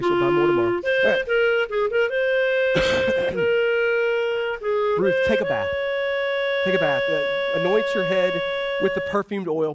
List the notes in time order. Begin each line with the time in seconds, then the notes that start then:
0.00 F4
0.83 C5
1.26 A#4
1.69 G#4
1.90 A#4
2.09 C5
3.34 A#4
4.60 G#4
5.01 C5
5.43 C#5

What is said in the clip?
She'll buy more tomorrow. All right. Ruth, take a bath. Take a bath. Uh, anoint your head with the perfumed oil.